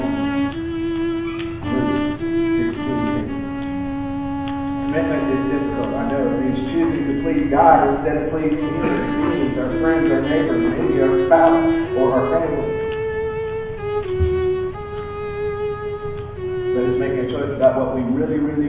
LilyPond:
\new Staff \with { instrumentName = "viola" } { \time 4/4 \tempo 4 = 110 cis'4 e'2 d'4 | e'4 d'4 cis'2~ | cis'1~ | cis'2.~ cis'8. d'16~ |
d'4.~ d'16 e'4 d'8 e'8 fis'16~ | fis'8. e'4 fis'8 gis'8 a'4~ a'16~ | a'4~ a'16 gis'8 fis'4~ fis'16 gis'4~ | gis'2 fis'2 | }